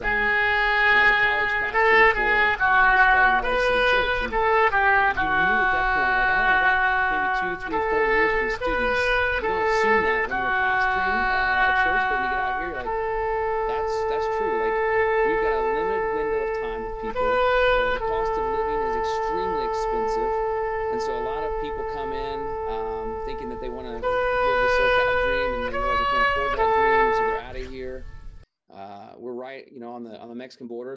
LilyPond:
\new Staff \with { instrumentName = "oboe" } { \time 4/4 \tempo 4 = 70 gis'2 a'8 gis'8 fis'4 | b'4 a'8 g'8 fis'2~ | fis'4 a'4 b'4 a'4 | fis'2. a'4~ |
a'1 | b'4 a'2.~ | a'1 | b'2 cis''4 a'4 | }